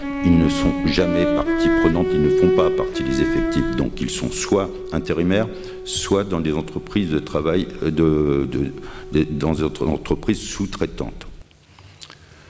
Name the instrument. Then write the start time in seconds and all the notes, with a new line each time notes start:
viola
0.00 C#4
0.97 D4
1.45 E4
1.93 F#4
2.93 E4
3.88 F#4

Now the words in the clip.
ils ne sont jamais partie prenante, ils ne font pas partie des effectifs. Donc ils sont soit intérimaires, soit dans des entreprises de travail, euh, dans des entreprises sous-traitantes.